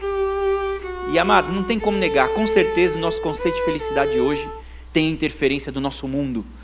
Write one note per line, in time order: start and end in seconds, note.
0.00 0.82 G4
0.82 1.74 F#4
1.79 3.38 A4
3.38 3.78 B4
3.78 4.60 A4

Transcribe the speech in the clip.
E amados, não tem como negar, com certeza o nosso conceito de felicidade hoje tem interferência do nosso mundo,